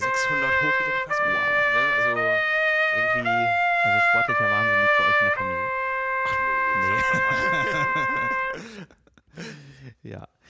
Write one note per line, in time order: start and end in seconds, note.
0.00 1.08 C5
1.09 2.15 D5
2.15 3.22 D#5
3.24 4.28 F5
4.28 5.35 D5
5.36 8.58 C5